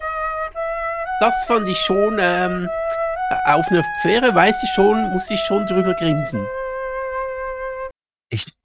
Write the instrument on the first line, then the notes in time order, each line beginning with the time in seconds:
flute
0.00 D#5
0.54 E5
1.05 F#5
1.46 E5
1.56 D#5
2.63 E5
3.16 F#5
3.65 G#5
4.19 F#5
5.26 E5
6.32 C5